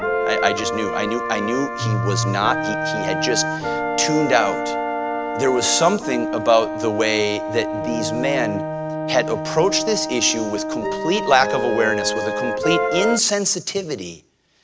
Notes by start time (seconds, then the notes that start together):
0.00 A3 F4 C5 F5
0.57 A#3 A#4 D5
1.79 A#2
2.41 D#3 D#4 G5
3.60 A#3 D4 F5
6.01 D#4 G5
7.77 D#3
9.58 D#4
10.80 G3 A#5
11.38 G#3 C5 G#5
12.60 A3 F4 F5
12.92 D#4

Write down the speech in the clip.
I, I just knew. I knew, I knew he was not, he, he had just tuned out there was something about the way that these men had approached this issue with complete lack of awareness, with a complete insensitivity